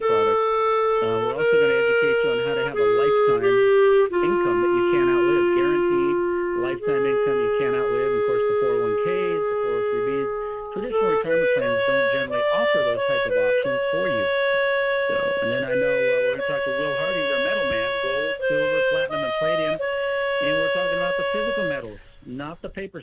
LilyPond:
\new Staff \with { instrumentName = "clarinet" } { \time 4/4 \tempo 4 = 88 a'2 ais'2 | gis'4 g'4 f'2~ | f'2 gis'2~ | gis'1 |
a'8 b'8 cis''4 d''4 cis''8 b'8 | cis''2. b'4 | cis''2. c''4 | dis''4 cis''2. | }